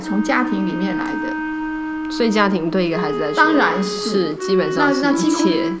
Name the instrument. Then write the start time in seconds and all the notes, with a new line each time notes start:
clarinet
0.00 D#4
2.89 G#4
4.36 F#4
5.06 E4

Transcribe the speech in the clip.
从家庭里面来的。所以家庭对一个孩子来说，当然是，是基本上是一切。